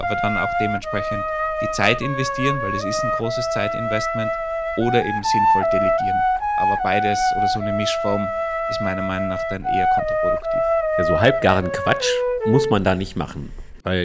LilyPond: \new Staff \with { instrumentName = "flute" } { \time 4/4 \tempo 4 = 150 f''2 dis''2~ | dis''4 cis''2 dis''4 | e''1 | fis''8 gis''8 a''4 e''4 fis''4 |
gis''4 fis''2 e''4~ | e''1 | fis''4 dis''4 e''4 dis''4 | e''8 dis''8 cis''4 b'4 a'4 | }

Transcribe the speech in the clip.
aber dann auch dementsprechend die Zeit investieren, weil das ist ein großes Zeitinvestment, oder eben sinnvoll delegieren. Aber beides oder so eine Mischform ist meiner Meinung nach dann eher kontraproduktiv. Ja, so halbgaren Quatsch muss man da nicht machen, weil